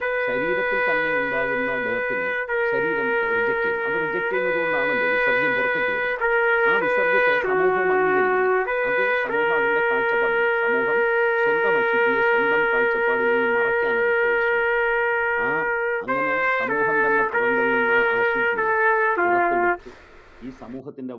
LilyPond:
\new Staff \with { instrumentName = "trumpet" } { \time 4/4 \tempo 4 = 97 b'1 | ais'2. b'4~ | b'2 ais'4 b'4 | fis'2 b'4 ais'4~ |
ais'1~ | ais'1~ | ais'2 c''4 a'4 | ais'2 a'4 f'4 | }